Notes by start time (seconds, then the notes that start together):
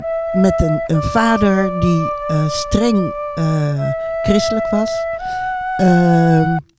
0.00 E5
0.91 D5
3.75 E5
5.18 F#5